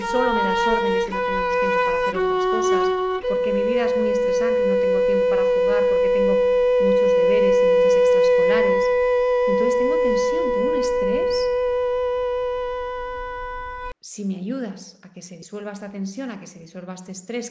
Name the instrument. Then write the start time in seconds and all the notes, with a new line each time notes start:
violin
0.00 A#4
1.11 B4
2.14 F#4
3.23 B4